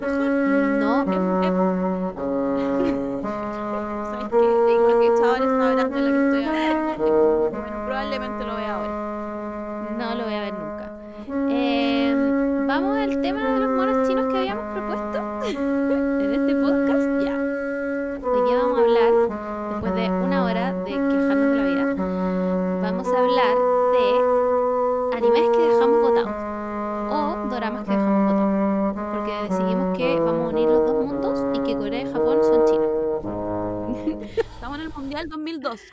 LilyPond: \new Staff \with { instrumentName = "bassoon" } { \time 4/4 \tempo 4 = 56 cis'4 fis4 cis4 gis4 | ais4 c'8 cis'8 dis'8 dis8 gis4~ | gis2~ gis8 cis'4.~ | cis'8 c'4 gis4 cis'4.~ |
cis'4 b8 ais8 gis8 fis4 cis'8~ | cis'8 fis4 b2 ais8~ | ais8 gis4. g4 gis8 fis8 | e8 dis8 cis4 dis4 gis,4 | }